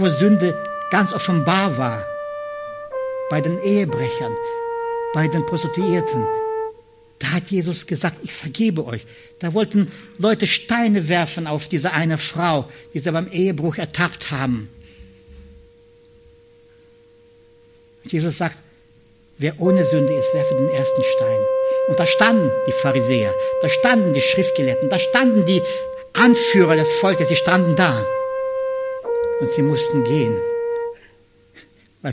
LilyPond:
\new Staff \with { instrumentName = "horn" } { \time 4/4 \tempo 4 = 62 d''2. c''4 | ais'2 a'4 ais'4~ | ais'1~ | ais'1~ |
ais'1~ | ais'16 c''2.~ c''8.~ | c''2. ais'4 | c''2 ais'2 | }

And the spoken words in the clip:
wo Sünde ganz offenbar war, bei den Ehebrechern, bei den Prostituierten, da hat Jesus gesagt, ich vergebe euch. Da wollten Leute Steine werfen auf diese eine Frau, die sie beim Ehebruch ertappt haben. Jesus sagt, wer ohne Sünde ist, werfe den ersten Stein. Und da standen die Pharisäer, da standen die Schriftgelehrten, da standen die Anführer des Volkes, sie standen da. Und sie mussten gehen, weil